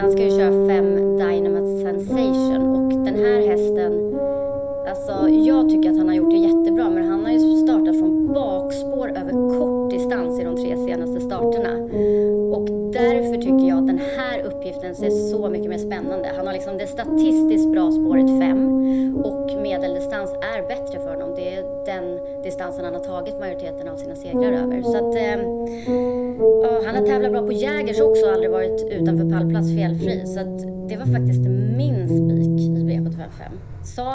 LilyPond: \new Staff \with { instrumentName = "tuba" } { \time 4/4 \tempo 4 = 58 g2 c'4 gis4 | cis'4 dis'4 e'4 dis'4 | cis'4 b2 ais8 gis8~ | gis8 ais8 c'8 cis'4 gis4 cis'8~ |
cis'8 dis'4 c'4 cis'4.~ | cis'2.~ cis'8 b8 | ais4 b8 a8 gis4 a4 | e4 fis4 b,4 e4 | }